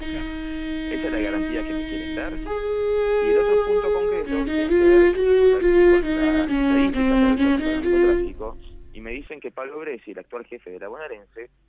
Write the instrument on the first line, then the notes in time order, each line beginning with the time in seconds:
viola
0.00 D#4
2.46 G#4
4.25 C#4
4.47 D#4
4.69 F4
5.15 F#4
5.60 F4
6.02 D#4
6.48 C#4
6.93 C4
7.37 C#4
7.59 D#4
7.83 F4